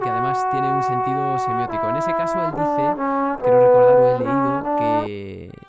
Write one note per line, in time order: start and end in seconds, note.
0.00 1.68 F#4
1.68 2.53 E4
2.55 2.96 D4
2.96 3.38 C#4
3.39 4.23 B3
4.23 4.63 C#4
4.63 5.05 D4